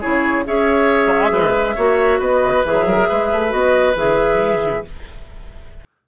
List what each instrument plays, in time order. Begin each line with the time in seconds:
0.00 bassoon C#3, clarinet E4, oboe G#4, flute C#5
0.45 bassoon C#4, clarinet G#4, oboe C#5, flute E5
1.32 bassoon G#3, oboe B4
1.75 bassoon A#3, clarinet F#4, oboe C#5
2.19 bassoon B3, oboe B4, flute D#5
2.65 bassoon E3, clarinet G#4, flute E5
2.85 bassoon F#3, oboe A#4
3.08 bassoon G#3, oboe B4
3.32 bassoon A3
3.48 bassoon B3, clarinet F#4, flute D#5
3.94 bassoon E3, clarinet G#4, flute E5